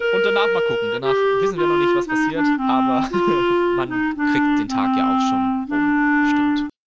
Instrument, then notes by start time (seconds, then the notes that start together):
clarinet
0.00 A#4
1.02 G4
1.54 F4
2.06 D#4
2.34 D4
2.57 C4
3.10 F4
3.87 D#4
4.15 D4
4.66 C4
5.67 D4